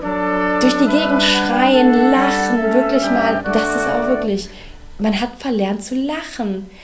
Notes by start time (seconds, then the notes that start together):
0.00 F#3 D4 A4 D5
0.85 G3 B4 E5
1.31 F#5
1.50 G5
1.72 A3 A4 F#5
2.14 G3
2.56 A3 C#4 E5
3.00 G2 G4
3.43 D3 A3 F#4 D5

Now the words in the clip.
durch die Gegend schreien, lachen, wirklich mal, das ist auch wirklich, man hat verlernt zu lachen.